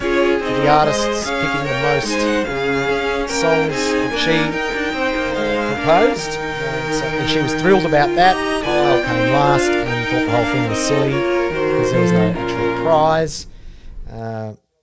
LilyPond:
<<
  \new Staff \with { instrumentName = "violin" } { \time 4/4 \tempo 4 = 146 cis''4 dis''2 f''4 | g''4 gis''8 fis''8 f''2 | g''4 gis''2 g''4~ | g''4 f''2 g''4~ |
g''1 | ais''4 gis''8 g''4. f''4 | g''4 f''4 dis''4 cis''4 | c''2 ais'2 | }
  \new Staff \with { instrumentName = "violin" } { \time 4/4 gis'4. ais'8 c''4 cis''4~ | cis''4 c''4 gis'2 | ais'4 gis'4 ais'2 | c''2 ais'2~ |
ais'1 | dis''4 d''4 c''4. ais'8~ | ais'2~ ais'8 a'8 ais'4~ | ais'4 a'4 f'2 | }
  \new Staff \with { instrumentName = "viola" } { \time 4/4 f'4 dis'4 gis'2 | ais'4 dis'4 cis'2~ | cis'4 dis'4 ais4 dis'4~ | dis'2 d'4 dis'4~ |
dis'2.~ dis'8 f'8 | g'4 f'4 dis'4 f'4 | dis'4 d'4 dis'4 f'4 | fis'4 f'8 dis'8 cis'2 | }
  \new Staff \with { instrumentName = "cello" } { \time 4/4 cis'4 c'4 gis4 cis'4 | ais4 gis4 cis4 cis'4 | ais4 c'4 d'4 dis'8 d'8 | c'8 ais8 gis4 ais4 dis4~ |
dis1 | dis'4 b4 c'4 d'4 | dis'4 ais4 c'4 ais4 | dis4 f4 ais,2 | }
>>